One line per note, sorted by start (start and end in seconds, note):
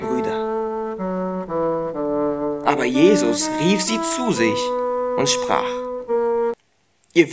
0.00 0.96 A3
0.98 1.46 F#3
1.47 1.92 E3
1.92 2.89 D3
2.92 3.39 D4
3.39 3.86 D#4
3.86 4.33 E4
4.33 6.03 B3
6.07 6.54 A#3